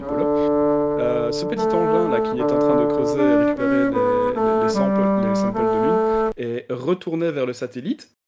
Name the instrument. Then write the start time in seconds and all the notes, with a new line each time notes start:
bassoon
0.00 D3
1.56 A3
2.38 D3
3.16 D4
3.56 C#4
3.92 B3
4.34 A3
4.73 G3
5.53 A3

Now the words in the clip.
Apollo. Euh, ce petit engin là qui est en train de creuser et récupérer les samples de Lune est retourné vers le satellite.